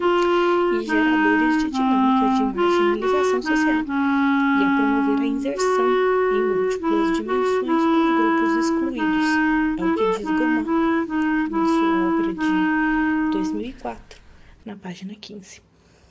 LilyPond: \new Staff \with { instrumentName = "clarinet" } { \time 4/4 \tempo 4 = 141 f'2 dis'2 | c'2 f'4 fis'4 | dis'4 cis'2.~ | cis'4 fis'2. |
e'4 fis'4 e'2~ | e'4 dis'2 e'8 a'8 | dis'4 e'4 dis'4 e'4~ | e'4 dis'2. | }